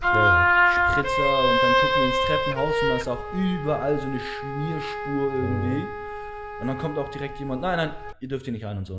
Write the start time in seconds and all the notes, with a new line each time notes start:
0.02 F4
1.03 C5
2.55 A#4
3.04 G#4